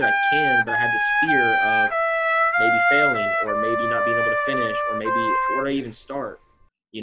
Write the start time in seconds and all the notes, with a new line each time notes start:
0.00 G5
0.66 G#5
1.27 G5
1.90 E5
2.52 F5
3.14 E5
3.47 D5
5.04 C5